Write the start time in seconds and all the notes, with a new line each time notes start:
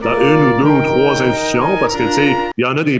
0.00 A#3 F4 A#4 D5
0.62 D#3 D#4 G5
1.28 D#4
1.60 G#5
1.89 D4 F4 A#5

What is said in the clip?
une ou deux ou trois institutions parce que, tu sais, il y en a des